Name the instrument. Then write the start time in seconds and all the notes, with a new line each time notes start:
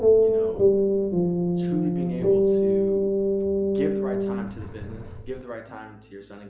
tuba
0.00 A3
0.58 G3
1.12 F3
2.22 G3